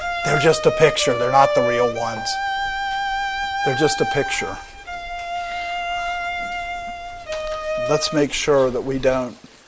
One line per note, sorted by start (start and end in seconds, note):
0.00 0.48 F5
0.48 0.96 D#5
0.98 1.94 D5
1.94 4.85 G5
4.86 7.26 F5
7.26 8.23 D#5